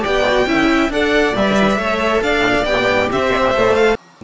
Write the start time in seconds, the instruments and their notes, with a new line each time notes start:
0.00 cello B3, viola G4, violin D5 G5
0.26 viola F#4
0.45 cello C#4, viola E4, violin E5
0.89 cello D4, viola A4, violin D5 F#5
1.35 cello G3, viola B4, violin E5
1.77 cello A3, viola A4, violin C#5
2.22 cello D4, violin D5 F5
2.64 cello B3, viola G4, violin G5
3.12 cello C4, violin C5 E5
3.53 cello A3, viola A4
3.75 violin F5